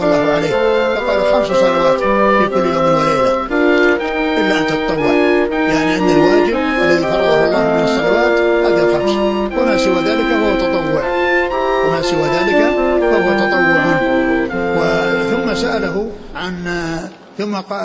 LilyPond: <<
  \new Staff \with { instrumentName = "oboe" } { \time 4/4 \tempo 4 = 120 f''2. e''4 | d''4 e''2 f''4 | g''2 gis''4 g''8 gis''8 | ais''4 gis''4 g''4 f''4~ |
f''2 ais''4 g''4~ | g''2 a''4 ais''4 | a''2 g''2~ | g''4 f''2. | }
  \new Staff \with { instrumentName = "horn" } { \time 4/4 d''4 c''4 d''4 c''4 | b'4 c''2 ais'4~ | ais'1~ | ais'4 c''8 d''8 dis''2 |
d''2. c''4~ | c''1~ | c''4 d''4. ais'8 c''4~ | c''8 ais'8 a'2. | }
  \new Staff \with { instrumentName = "viola" } { \time 4/4 a'2 g'2~ | g'2. f'4 | dis'2 f'4 dis'4 | f'4 dis'8 f'8 g'4 c'4 |
f'2. e'4~ | e'2 f'4 g'4 | f'2.~ f'8 d'8 | e'4 c'2. | }
  \new Staff \with { instrumentName = "bassoon" } { \time 4/4 d'4 a4 b4 c'4 | g4 c'2 d'4 | dis'2 d'4 dis'4 | d'4 c'4. ais8 a4 |
ais2 g4 c'4~ | c'2 f'4 e'4 | f'8 e'8 d'8 c'8 ais8 g8 c'4 | c4 f2. | }
>>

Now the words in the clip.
الله عليه. فقال خمس صلوات في كل يوم وليلة إلا أن تتطوع. يعني أن الواجب الذي فرضه الله من الصلوات هذه الخمس. وما سوى ذلك فهو تطوع. وما سوى ذلك فهو تطوع. ثم سأله عن ثم